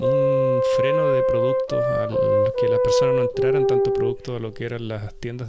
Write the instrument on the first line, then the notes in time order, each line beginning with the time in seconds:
horn
0.00 C5
1.68 D5
2.12 C5
2.54 B4
3.34 G4